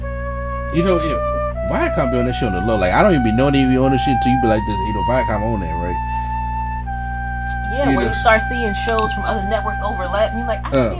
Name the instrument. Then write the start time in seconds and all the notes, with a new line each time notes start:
flute
0.00 C#5
0.76 D5
1.53 E5
2.27 F#5
3.81 G5
4.56 A#5
5.32 A5
6.85 G5